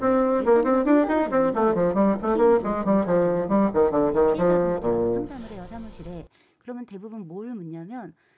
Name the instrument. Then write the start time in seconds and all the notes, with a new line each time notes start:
bassoon
0.00 C4
0.45 A#3
0.64 C4
0.84 D4
1.07 D#4
1.30 C4
1.54 A3
1.74 F3
1.94 G3
2.22 A3
2.37 A#3
2.63 G#3
2.84 G3
3.05 F3
3.48 G3
3.73 D#3
3.90 D3
4.13 D#3
4.37 F3
4.81 A#2